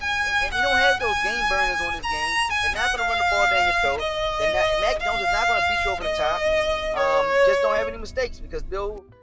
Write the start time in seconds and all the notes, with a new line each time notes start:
0.00 G#5
0.51 F#5
0.99 G#5
2.03 A#5
2.50 G#5
2.76 F#5
2.97 F5
3.99 D#5
4.99 F5
6.01 D#5
6.96 C#5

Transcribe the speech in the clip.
and, and, you don't have those game burners on this game. They're not going to run the ball down your throat. They're not, Mac Jones is not going to beat you over the top. Um, just don't have any mistakes because Bill